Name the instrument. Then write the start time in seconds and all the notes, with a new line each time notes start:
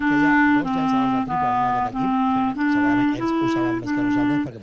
clarinet
0.00 D4
0.63 C4
1.26 B3
1.91 C4
2.55 D4
3.17 E4
3.83 D4